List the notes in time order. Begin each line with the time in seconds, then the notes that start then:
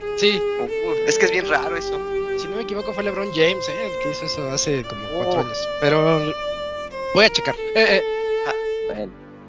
0.00 G#4
0.68 A4
1.39 G4
2.78 C5
4.83 D5
6.90 C5
7.26 A#4
7.56 A4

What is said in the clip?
Sí. Uh, es que es bien raro eso. Si no me equivoco, fue LeBron James, ¿eh? El que hizo eso hace como Oh. cuatro años. Pero voy a checar. Eh, eh. Bueno.